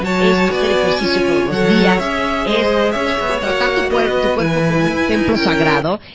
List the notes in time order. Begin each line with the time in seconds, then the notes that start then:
0.00 F#3 F#4 C#5 A5
0.50 B3 D5 G#5
0.98 C#4 F4 C#5
1.49 F#3 A4 F#5
1.98 C#4 G#4 E5
2.47 G#3 C5 D#5
2.91 C#4 C#5 E5
3.19 B3
3.41 A#3 F#4 F#5
3.90 B3 B4 D#5
4.38 E3 E4 G#5
4.88 E4
5.13 D#4
5.34 C#4 A#4 G5